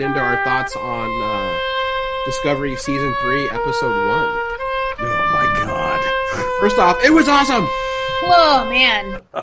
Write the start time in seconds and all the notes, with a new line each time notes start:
0.00 G4
0.70 C5
2.83 C#5
3.54 A#4
4.58 C5
4.98 D5
5.66 C5
6.37 B4
7.08 C5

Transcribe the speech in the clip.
into our thoughts on uh, Discovery Season 3, Episode 1. Oh my god. First off, it was awesome! whoa, man,